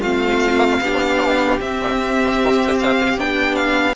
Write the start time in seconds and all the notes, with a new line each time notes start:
0.00 A3 C4 F4 F5
0.80 B3 D4 G4
1.60 C4 E5
2.79 F5
3.17 B3 D4 G5
3.55 F5